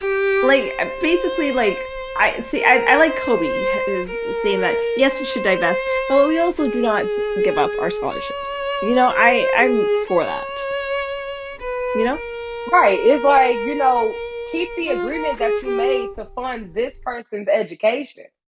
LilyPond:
\new Staff \with { instrumentName = "violin" } { \time 4/4 \tempo 4 = 119 g'4 c''2.~ | c''4 ais'4 c''2 | ais'2 c''2~ | c''4 gis'2. |
cis''2 c''4 gis'4 | cis''2. b'4 | ais'1~ | ais'4. f'8 ais'8 gis'8 g'4 | }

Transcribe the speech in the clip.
like, basically, like I see, I, I like Kobe is saying that yes, we should divest, but we also do not give up our scholarships. You know, I I'm for that. You know, Right. It's like, you know, keep the agreement that you made to fund this person's education